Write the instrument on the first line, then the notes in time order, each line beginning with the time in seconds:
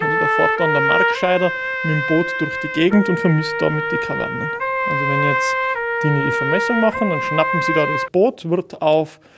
trumpet
0.00 A4
0.57 A#4
1.14 C5
2.90 A#4
4.59 C5
5.75 A#4
6.92 C5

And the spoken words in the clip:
Also da fährt dann der Markscheider mit dem Boot durch die Gegend und vermisst damit die Kavernen. Also wenn jetzt die die Vermessung machen, dann schnappen sie da das Boot, wird auf